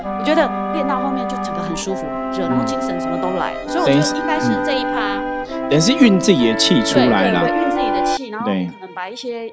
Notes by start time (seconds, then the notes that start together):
0.00 G3 B3 G4 D5
1.85 C4 E5
3.62 B3 D4 G5
5.46 C4 E4 E5
6.37 C#4 A4
7.28 D4 F4 F5
7.74 B4 G5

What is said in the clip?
我觉得练到后面就整个很舒服，热，然后精神什么都来了，所以我觉得应该是这一趴，等是运自己的气出来了，对，运自己的气，然后可能把一些